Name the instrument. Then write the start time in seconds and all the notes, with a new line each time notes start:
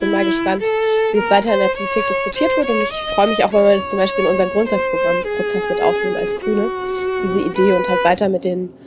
violin
0.01 E4
0.59 A4
1.14 A#4
1.47 C5
1.74 C#5
2.34 C5
2.62 C#5
2.90 D#5
3.51 C#5
4.65 C5
5.23 G#4
6.41 F#4
7.54 B4